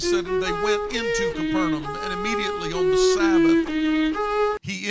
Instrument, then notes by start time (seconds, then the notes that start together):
viola
0.02 F4
0.26 F#4
0.44 G#4
0.93 A#4
1.34 D#4
1.84 G#4
2.74 F#4
3.18 E4
3.67 D#4
4.14 G#4